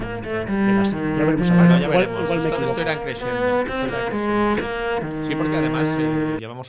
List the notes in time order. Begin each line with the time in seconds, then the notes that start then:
0.00 A#3
0.24 A3
0.47 G3
0.91 D#3
1.38 F3
1.82 A#3
3.20 B3
3.68 C4
3.88 A#3
4.11 G#3
4.60 A#3
5.01 D#3